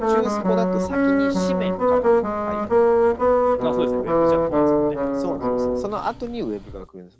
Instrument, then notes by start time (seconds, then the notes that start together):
bassoon
0.00 A3
0.23 G#3
0.43 F#3
0.89 C#4
1.34 F#3
1.78 B3
2.03 A#3
2.22 G#3
2.69 A#3
3.18 B3
3.57 B2
4.06 E3
4.50 D3
4.93 C#3
5.39 B2